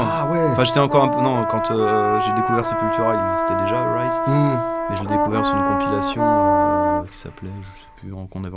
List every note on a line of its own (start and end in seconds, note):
0.00 0.87 E4
0.87 1.32 D4
1.33 1.77 E4
1.78 2.61 F#4
2.61 5.03 E4
5.08 5.30 D4
5.31 6.16 C#4
6.16 7.04 D4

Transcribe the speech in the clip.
Ah ouais Enfin, j'étais encore un peu. Non, quand euh, j'ai découvert Sepultura, il existait déjà, Arise. Hmm. Mais je l'ai découvert sur une compilation euh, qui s'appelait, je sais plus, qu'on avait